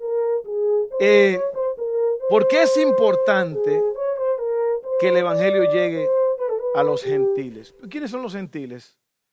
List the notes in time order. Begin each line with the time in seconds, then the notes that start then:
0.00 A#4
0.44 G#4
0.90 C5
1.30 C#5
1.54 C5
1.78 A#4
2.20 C5
3.51 G#4
3.95 C#5
4.16 C5
4.38 A#4
4.83 C5
5.27 D5
5.94 C5
6.38 B4
6.49 A4
6.59 B4
7.02 G4